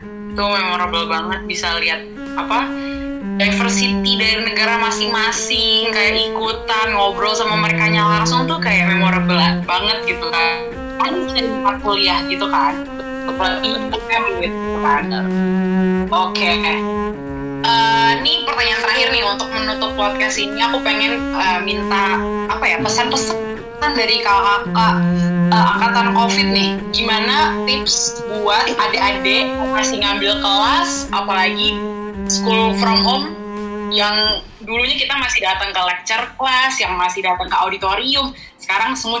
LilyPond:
\new Staff \with { instrumentName = "cello" } { \time 4/4 \tempo 4 = 56 gis2 cis'4 g4 | gis4 a4 ais4 e4 | f4 ais4 c'4 cis'4 | c'4 ais8 gis8 fis4 gis4 |
cis4 ais4 c'4 cis'4 | gis4 a4 ais4 f4 | g4 gis4 ais4 c'4 | cis'4 gis4 g4 gis4 | }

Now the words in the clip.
Itu memorable banget bisa lihat apa diversity dari negara masing-masing kayak ikutan ngobrol sama mereka langsung tuh kayak memorable banget gitu kan. Kan bisa tempat kuliah gitu kan. Apalagi UM gitu kan. Oke. Eh, ini pertanyaan terakhir nih untuk menutup podcast ini aku pengen eh, minta apa ya pesan-pesan dari kakak-kakak eh, angkatan COVID nih. Gimana tips buat adik-adik yang masih ngambil kelas, apalagi school from home yang dulunya kita masih datang ke lecture class, yang masih datang ke auditorium, sekarang semua